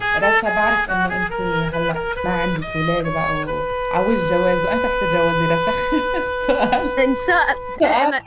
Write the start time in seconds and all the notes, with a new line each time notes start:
0.00 G#4
0.20 A4
0.44 G#4
0.88 F#4
1.08 G#4
1.30 A#4
1.71 B4
1.94 A#4
2.15 B4
2.61 D#5
3.03 C#5
3.46 B4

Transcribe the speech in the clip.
رشا بعرف إنه أنت هلأ ما عندك أولاد وبقوا على وجه جواز وأنت رح تتجوزي رشا؟ السؤال إن شاء الله.